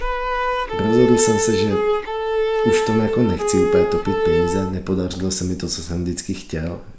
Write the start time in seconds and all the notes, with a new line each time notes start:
0.00 B4
0.69 A4
1.69 G#4
2.05 A4
3.37 G#4
4.04 A4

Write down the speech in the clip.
rozhodl jsem se, že už tom jako nechci úplně topit peníze, nepodařilo se mi to, co jsem vždycky chtěl.